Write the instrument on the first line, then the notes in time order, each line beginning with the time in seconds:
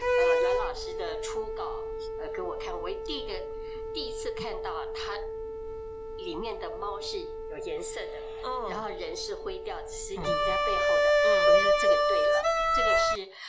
violin
0.00 B4
0.73 A4
10.24 D5
12.43 E5